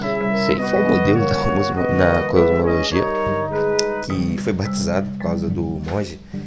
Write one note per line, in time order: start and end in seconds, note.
0.00 0.57 C#4
0.00 0.59 E4
0.00 0.31 G#4
0.00 0.58 E5
0.31 0.59 A#4
0.57 1.15 B3
0.57 2.31 F#4
0.57 1.16 B4
0.57 1.15 D#5
1.15 1.75 A#3
1.15 1.73 C#5
1.15 1.75 C#5
1.75 2.07 B3
1.75 2.92 B4
1.75 2.34 D#5
2.07 2.33 A#3
2.31 2.91 G#3
2.31 2.61 B3
2.31 2.64 E5
2.62 2.92 C#4
2.62 2.91 D#5
2.91 3.49 G3
2.91 4.09 D#4
2.91 3.50 A#4
2.91 3.49 C#5
3.49 4.08 G#3
3.49 4.08 G#4
3.49 4.10 B4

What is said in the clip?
Esse aí foi o modelo da na cosmologia que foi batizado por causa do monge